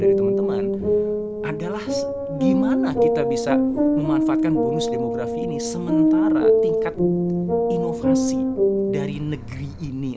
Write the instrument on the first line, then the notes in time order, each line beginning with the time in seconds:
tuba
0.00 G3
0.82 G#3
1.86 C#4
2.39 C4
2.95 A#3
3.47 C4
3.76 D4
4.02 D#4
4.54 A#3
5.87 D#4
6.40 A3
6.97 F3
7.48 A#3
8.02 C4
8.56 G3